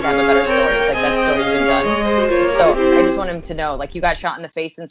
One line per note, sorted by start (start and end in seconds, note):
0.00 0.45 C#4
0.00 0.48 G#4
0.00 0.91 C#5
0.00 0.48 F5
0.45 0.68 C4
0.45 0.93 A#4
0.45 0.93 G5
0.72 0.94 A#3
0.92 1.37 C4
0.92 2.17 G#4
0.92 1.60 D#5
0.92 1.15 G#5
1.15 1.38 G5
1.37 1.82 C#4
1.37 1.83 F5
1.64 2.04 C#5
1.83 2.29 G#3
1.83 2.29 D#5
2.04 2.49 C5
2.17 2.28 F#4
2.28 2.72 A#3
2.28 2.51 F4
2.28 2.75 C#5
2.53 2.63 G4
2.53 2.65 A#4
2.63 2.75 F4
2.63 2.74 G#4
2.72 3.18 C4
2.72 3.23 E4
2.72 3.20 G4
2.72 3.22 C5